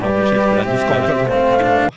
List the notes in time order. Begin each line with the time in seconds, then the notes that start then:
0.00 G3 G4 B4 D5
0.64 C4 C5 E5
1.25 A3 C4 F5
1.62 D4